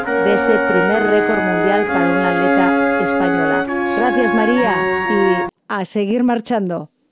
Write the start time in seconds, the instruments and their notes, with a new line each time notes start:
0.00 double bass A#3, horn C#4, trumpet A#4, clarinet F#5
0.93 double bass G#3, horn D#4, trumpet G#4
1.85 horn C#4, double bass C#4, clarinet F5
3.20 clarinet F#5
3.66 horn F4, trumpet C#5, clarinet G#5
4.55 double bass F#3, clarinet A#5
4.62 horn F#4
5.04 horn F4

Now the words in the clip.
de ese primer récord mundial para una atleta española. Gracias María y a seguir marchando.